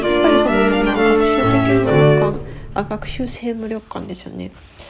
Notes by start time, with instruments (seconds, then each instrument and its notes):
0.00 double bass A#3, clarinet F4, violin D5
0.08 viola D4
0.26 double bass A3
0.46 double bass G3, clarinet A#4, violin E5
0.71 violin F5
0.85 violin G5
0.95 double bass A3, clarinet A4, violin F5
1.19 violin E5
1.41 double bass A2, viola C#4
1.66 clarinet G4
1.83 viola A3, clarinet F#4, violin D5
1.90 double bass D3